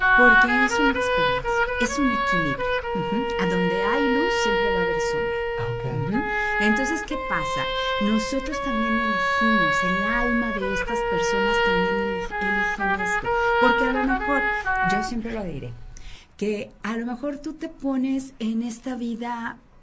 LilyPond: \new Staff \with { instrumentName = "oboe" } { \time 4/4 \tempo 4 = 127 fis'4 gis'8 ais'8 b'4 ais'8 b'8 | cis''4. b'8 ais'2~ | ais'1~ | ais'4 gis'2 c''4~ |
c''2 cis''2~ | cis''2~ cis''8 b'8 ais'4~ | ais'2 gis'4 g'8 gis'8 | ais'4. gis'16 fis'16 gis'4 fis'4 | }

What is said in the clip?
Porque es una experiencia, es un equilibrio. A donde hay luz siempre va a haber sombra. Ah, ok. Ujú. Entonces, ¿qué pasa? Nosotros también elegimos, el alma de estas personas también elige- eligen esto, porque a lo mejor, yo siempre lo diré, que a lo mejor tú te pones en esta vida